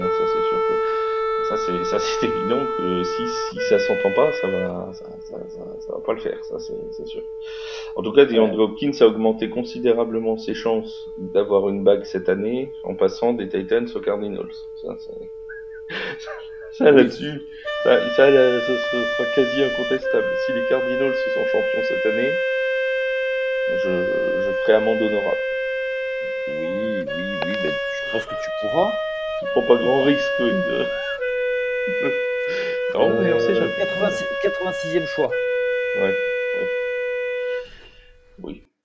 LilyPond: \new Staff \with { instrumentName = "clarinet" } { \time 4/4 \tempo 4 = 51 a'2. b'4 | a'1~ | a'1~ | a'2. d''4~ |
d''4 c''2.~ | c''2. cis''4 | dis''4 cis''4. b'4. | cis''2 b'2 | }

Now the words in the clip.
Hein, ça, c'est sûr. Que ça c'est ça c'est évident que si si ça s'entend pas, ça va ça, ça, ça, va pas le faire, ça c'est sûr. En tout cas, DeAndre Hopkins a augmenté considérablement ses chances d'avoir une bague cette année en passant des Titans aux Cardinals. Ça ça là-dessus, ça, ça, ça, sera quasi incontestable. Si les Cardinals se sont champions cette année, je, je ferai amende honorable. Oui, oui, oui, ben, je pense que tu pourras. Tu prends pas grand risque. Oui. non, mais on sait jamais. 86e choix. Ouais, ouais. Oui.